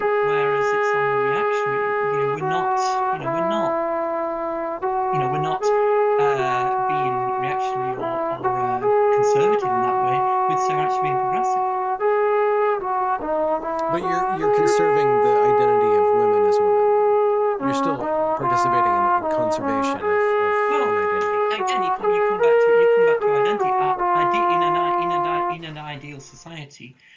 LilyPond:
\new Staff \with { instrumentName = "trombone" } { \time 4/4 \tempo 4 = 75 gis'2. fis'4 | e'2 fis'4 gis'4 | fis'2 e'8 fis'8 gis'4 | fis'2. gis'4 |
fis'8 dis'8 e'8 fis'8 gis'2~ | gis'2 cis'8 dis'8 f'4 | dis'8 cis'8 gis'2 fis'8 gis'8 | ais'4 gis'8 fis'8 f'2 | }